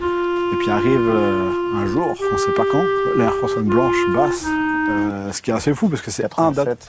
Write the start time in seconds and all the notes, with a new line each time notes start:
0.00 F4
2.19 G4
3.66 F4
4.40 D#4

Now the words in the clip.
Et puis arrive euh, un jour, on sait pas quand, l'Air Force One blanche basse, euh, ce qui est assez fou parce que c'est un dat- 87.